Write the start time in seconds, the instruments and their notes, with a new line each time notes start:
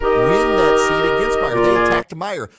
0.00 bassoon D#3, clarinet G4, oboe A#4, flute D#5
1.51 bassoon A#2, clarinet F4, flute D5
1.73 oboe G#4